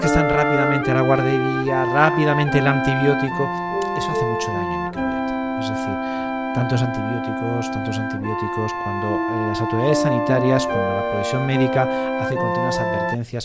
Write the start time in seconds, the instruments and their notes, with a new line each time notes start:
0.00 tuba D4, trombone A4, horn D5, trumpet F5
0.80 tuba E4, trombone G4, horn C5, trumpet G5
1.64 trombone F4, tuba F4, trumpet A5
2.45 tuba C4, trombone E4, trumpet G5
3.26 tuba F3, trombone F4, trumpet A5
3.71 tuba G3
4.10 tuba A3
4.52 tuba F3
4.93 tuba C4, trombone E4, trumpet G5
8.22 trombone F4, tuba F4, trumpet A5
9.05 tuba E4
9.85 tuba D4, horn D5
10.26 tuba C4
10.68 tuba A#3, trumpet G5
11.50 tuba C4, trombone E4, horn C5
12.33 tuba F3, trombone F4, trumpet A5
12.73 trombone E4